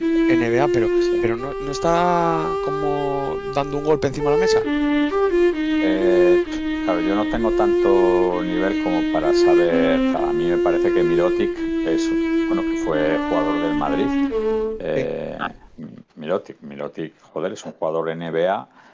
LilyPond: \new Staff \with { instrumentName = "viola" } { \time 4/4 \tempo 4 = 130 e'4 f'2 g'4~ | g'1~ | g'4 a'4 d'4 g'8 f'8 | dis'4 f'4 dis'2 |
f'2 dis'2 | f'4 c'4 f'2~ | f'4 e'2. | d'2 cis'4 a4 | }